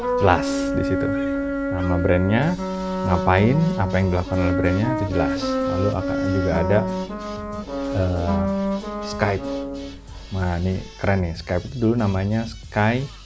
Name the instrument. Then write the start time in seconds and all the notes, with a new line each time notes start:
bassoon
0.00 B3
0.30 C#4
2.57 F#3
4.24 C#4
4.81 D#4
5.09 C#4
5.39 C4
5.97 C#4
6.51 F#3
7.07 G#3
7.65 C#3
8.25 G3
8.80 G#3
9.34 C#3